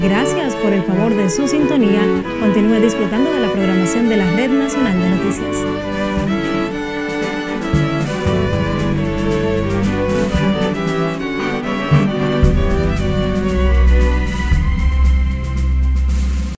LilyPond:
<<
  \new Staff \with { instrumentName = "violin" } { \time 4/4 \tempo 4 = 134 d''4 cis''4 b'4 cis''8 b'8 | a'4 b'4 cis''4 d''4 | e''4 fis''4 e''2 | d''2 e''4 fis''4~ |
fis''4 e''4 d''2 | cis''2 b'4 d''4 | e''4 fis''4 e''4 d''4 | cis''8 d''16 e''16 d''4 cis''4 b'4 | }
  \new Staff \with { instrumentName = "violin" } { \time 4/4 a'2 gis'2 | fis'4 e'2 b'4 | a'2~ a'8 b'8 a'8 g'8 | fis'4 b'4 a'2~ |
a'2 b'2 | a'4. g'8 fis'4 b'8 a'8 | g'4 fis'4 cis''4 fis'4 | g'4 fis'2. | }
  \new Staff \with { instrumentName = "viola" } { \time 4/4 fis'4 e'2 f'4 | cis'4 b4 a8 cis'8 fis'4 | e'4 d'2 cis'4 | d'2 e'4 d'4~ |
d'4 e'4 fis'4 e'4~ | e'2 d'8 cis'8 b16 cis'16 b8 | cis'4. b4 ais8 b4~ | b2~ b8 ais8 d'4 | }
  \new Staff \with { instrumentName = "cello" } { \time 4/4 d4 a4 e8 d8 cis4 | fis4 gis4 a4 b4 | cis'4 d'4 a4 a,4 | d4 g4 cis'4 d'4~ |
d'4 cis'4 b8 a8 gis4 | a4. ais8 b8 a8 g8 fis8 | e4 d4 cis4 b,4 | e4 fis2 b,4 | }
>>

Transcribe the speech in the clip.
Gracias por el favor de su sintonía. Continúe disfrutando de la programación de la Red Nacional de Noticias.